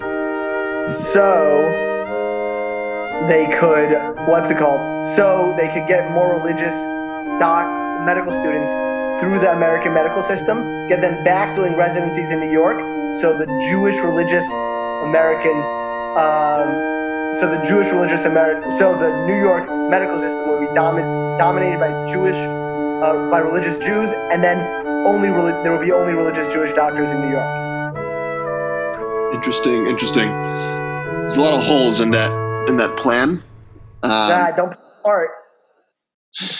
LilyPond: <<
  \new Staff \with { instrumentName = "trumpet" } { \time 4/4 \tempo 4 = 58 ais'4 dis''4 f''2 | g''1 | gis''4. g''2~ g''8~ | g''4 a''4 ais''2 |
g''2 a''4 fis''4~ | fis''2. g''4 | fis''4 e''4 fis''4 e''8 d''8 | cis''4 b'2 cis''4 | }
  \new Staff \with { instrumentName = "horn" } { \time 4/4 g'4 ais'4 c''4 ais'4~ | ais'1 | c''4 d''4 ais'2~ | ais'4 c''4 d''2 |
ais'2 c''4 a'4~ | a'1~ | a'2. b'4 | a'2 gis'4 a'4 | }
  \new Staff \with { instrumentName = "trombone" } { \time 4/4 dis'2. d'4 | dis'2. f'4 | dis'4 f'4 dis'2~ | dis'2 f'2 |
dis'2. d'4~ | d'2. e'4 | d'4 cis'4 d'4 e'4~ | e'4 fis'4 e'2 | }
  \new Staff \with { instrumentName = "tuba" } { \time 4/4 dis'4 g4 gis4 ais4 | dis2 dis'4 d'4 | c'4 ais4 dis2 | dis'8 d'8 c'4 ais2 |
dis'4 d'4 c'4 d'4 | d2 d'4 cis'4 | d'4 a4 d4 gis4 | a4 d4 e4 a,8 a8 | }
>>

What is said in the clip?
So they could what's it called? So they could get more religious doc medical students through the American medical system, get them back doing residencies in New York. So the Jewish religious American um, so the Jewish religious American so the New York medical system would be domin- dominated by Jewish uh, by religious Jews, and then only reli- there will be only religious Jewish doctors in New York. Interesting, interesting. There's a lot of holes in that in that plan. Um, nah, don't part.